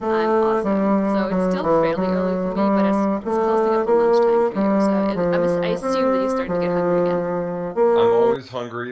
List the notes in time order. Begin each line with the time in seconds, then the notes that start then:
0.00 A3
0.63 G3
1.30 F#3
1.61 E3
1.95 F#3
2.55 G3
3.25 A3
3.85 A#3
4.54 G3
5.14 F3
5.81 C4
6.47 F3
7.74 A#3